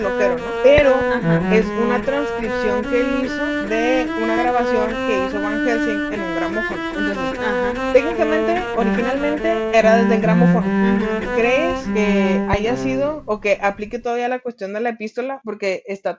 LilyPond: \new Staff \with { instrumentName = "cello" } { \time 4/4 \tempo 4 = 147 b4 ais4 b4 e8 fis8 | gis4 ais4 b4 cis'4 | d'4 dis'4 e'4 b4 | c'4 d'2 e'4 |
f'8 e'8 d'8 c'8 b4 c'8 ais8 | a4 ais8 g8 c'8 ais8 a4 | g4 f4 g4 a8 b8 | c'4 g2 c4 | }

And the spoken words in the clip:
Loquero, ¿no? Pero ajá, es una transcripción que él hizo de una grabación que hizo Van Helsing en un gramófono. Entonces, ajá, técnicamente, originalmente era desde el gramófono. ¿Crees que haya sido o que aplique todavía la cuestión de la epístola porque está